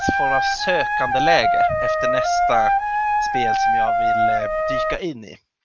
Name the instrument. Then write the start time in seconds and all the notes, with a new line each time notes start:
flute
0.00 G5
0.57 G#5
1.11 G5
1.41 F5
1.68 D#5
2.23 F5
2.51 G5
2.78 G#5
3.33 G5
3.86 F5
4.39 D#5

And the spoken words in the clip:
form av sökande läge efter nästa spel som jag vill eh, dyka in i.